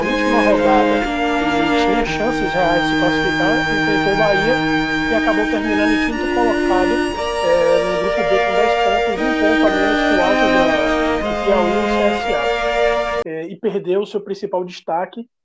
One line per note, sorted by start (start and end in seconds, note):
0.00 1.02 G#3
0.00 1.05 D#4
0.00 1.04 C5
0.00 0.53 G#5
0.57 2.04 F5
1.04 2.06 A#3
1.04 2.07 D4
1.04 7.14 A#4
2.04 5.12 D#3
2.04 6.15 D#4
2.04 5.60 G5
5.12 6.10 D#4
5.63 6.11 G#5
6.10 7.11 D4
6.10 7.15 F4
6.10 8.15 A#5
7.15 9.17 A#3
7.15 10.20 A#4
7.15 9.16 D5
8.16 9.18 F5
9.16 9.68 D#4
9.16 12.21 D#5
9.16 11.21 G5
9.70 10.21 D4
10.20 10.69 C4
10.20 11.21 D#4
10.69 11.20 A#3
11.21 12.21 G#3
11.21 12.22 C5
11.21 13.22 F5
12.21 13.22 A#3
12.21 13.22 A#4
12.21 13.22 D5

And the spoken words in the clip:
última rodada ele tinha chances reais de se classificar, enfrentou o Bahia e acabou terminando em quinto colocado no grupo B com 10 pontos, um ponto a menos que o Altos do Piauí e o CSA. É, e perdeu o seu principal destaque,